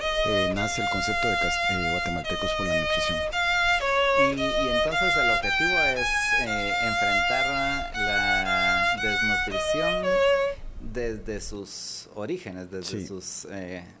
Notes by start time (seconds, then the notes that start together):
0.00 D#5
0.56 F5
2.23 D#5
3.32 F5
3.80 C#5
4.37 D#5
4.91 F5
5.42 G5
5.96 G#5
6.46 F5
7.94 F#5
8.45 F5
8.97 F#5
9.51 D#5
10.03 C#5